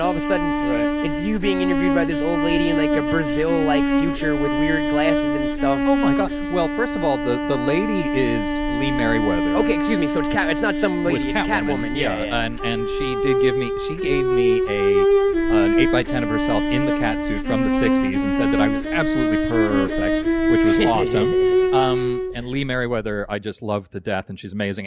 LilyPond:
\new Staff \with { instrumentName = "viola" } { \time 4/4 \tempo 4 = 86 d'2 cis'4 d'4~ | d'4 cis'4 d'2 | cis'4 d'2.~ | d'1~ |
d'2 g'2 | fis'4 g'4 e'4 d'4~ | d'4 c'4 cis'4 dis'4 | e'16 cis'16 dis'8 e'4 fis'2 | }